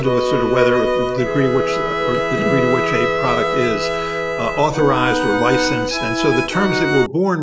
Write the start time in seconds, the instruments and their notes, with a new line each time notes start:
0.00 bassoon B3, clarinet F#4, oboe B4, violin D#5
1.17 bassoon E3, clarinet G#4, violin E5
4.71 bassoon B3, clarinet D#4, violin F#5
5.89 clarinet E4, bassoon E4, violin G#5
6.49 bassoon D#4, clarinet F#4, violin F#5